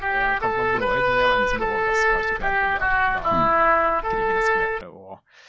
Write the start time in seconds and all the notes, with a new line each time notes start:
0.00 G4
0.41 A4
0.80 B4
1.59 A4
2.41 G4
2.80 F#4
3.23 E4
4.03 A4